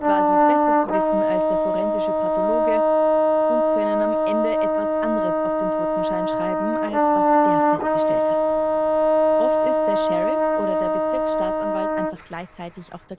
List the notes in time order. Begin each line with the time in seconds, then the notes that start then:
0.00 D4
0.89 D#4
6.92 D4
7.81 D#4